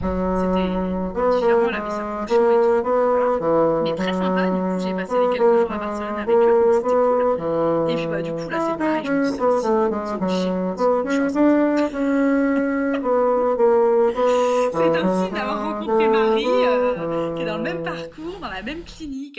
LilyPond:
\new Staff \with { instrumentName = "bassoon" } { \time 4/4 \tempo 4 = 106 fis2 b8 ais8 gis4 | ais4 b4 e4 fis4~ | fis4 b8 ais8 gis4 ais4 | b4 e2 e'8 dis'8 |
cis'8 b8 a8 gis8 fis4 b8 cis'8 | d'4 cis'2 b4 | ais4 b4 e8 fis8 gis4 | a4 b4 e2 | }